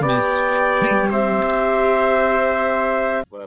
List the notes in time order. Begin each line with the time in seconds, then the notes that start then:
0.00 B3 G4 D5 G5
1.09 C4 C5 E5